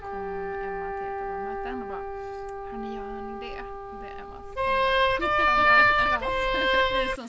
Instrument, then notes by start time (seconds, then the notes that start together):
oboe
0.00 G4
4.56 C5
5.21 D5
6.21 C5